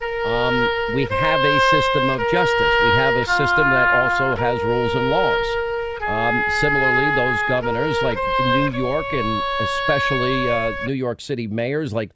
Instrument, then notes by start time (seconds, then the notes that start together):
oboe
0.00 A#4
1.10 C5
2.18 A#4
3.26 F4
4.36 A#4
6.00 G#4
7.61 A#4
8.15 C5
8.73 C#5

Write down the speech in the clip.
Um, we have a system of justice. We have a system that also has rules and laws. Um, similarly, those governors like New York and especially uh, New York City mayors like